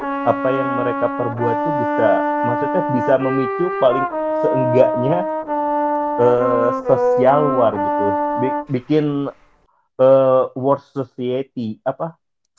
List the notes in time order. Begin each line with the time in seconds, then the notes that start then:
0.00 C#4
1.37 D4
3.20 G4
3.89 F4
4.10 D#4
5.46 D4
6.38 C4
6.83 B3
7.26 C4
7.75 D4